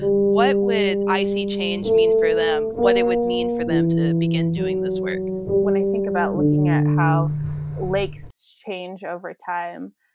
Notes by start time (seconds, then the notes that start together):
0.00 G3
1.85 A3
2.77 A#3
3.67 E3
4.56 F#3
5.47 G3
6.34 D3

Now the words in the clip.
what would I see change mean for them? What it would mean for them to begin doing this work? When I think about looking at how lakes change over time